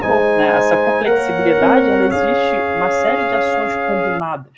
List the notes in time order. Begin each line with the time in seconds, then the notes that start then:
0.00 G#3 D#4 C5 G#5
1.04 A#3 A#4 C#5 F#5
1.60 C4
2.10 C#4 G#4 F5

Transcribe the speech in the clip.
voo. Né? Essa complexibilidade, ela existe uma série de ações combinadas.